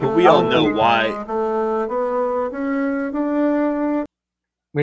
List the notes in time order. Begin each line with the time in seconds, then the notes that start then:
0.00 A3
0.63 G#3
1.26 A3
1.88 B3
2.51 C#4
3.12 D4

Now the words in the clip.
but we all know why. We